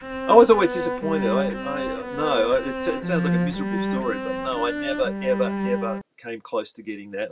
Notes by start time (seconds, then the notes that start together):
0.01 C4
0.52 B3
1.00 G3
1.53 C4
1.99 B3
2.53 C4
3.02 F3
3.53 G3
4.02 C4
4.53 D4
5.03 G3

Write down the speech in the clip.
I was always disappointed. I, I uh, no, it, it sounds like a miserable story, but no, I never, ever, ever came close to getting that.